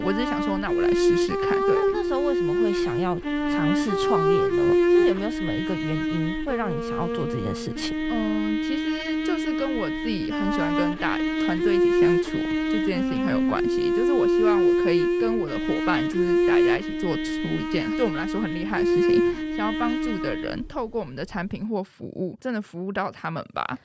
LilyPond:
\new Staff \with { instrumentName = "viola" } { \time 4/4 \tempo 4 = 93 d'4 f'4 g'4 f'4~ | f'4 d'4 g'4 f'4 | dis'2 ais2 | dis'1 |
d'4 dis'4 f'4 dis'4 | c'4 f'2. | dis'4 f'4 dis'2~ | dis'4 f'4 dis'2 | }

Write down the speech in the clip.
我只是想说，那我来试试看。对，那那时候为什么会想要？尝试创业呢，就是有没有什么一个原因会让你想要做这件事情？嗯，其实就是跟我自己很喜欢跟大团队一起相处，就这件事情很有关系。就是我希望我可以跟我的伙伴，就是大家一起做出一件对我们来说很厉害的事情。想要帮助的人，透过我们的产品或服务，真的服务到他们吧。